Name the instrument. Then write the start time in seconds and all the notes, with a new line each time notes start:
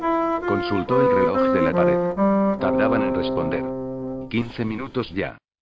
bassoon
0.00 E4
0.41 F4
0.88 B3
1.32 C4
1.71 F3
2.16 G3
2.57 C3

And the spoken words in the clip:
Consultó el reloj de la pared. Tardaban en responder. Quince minutos ya.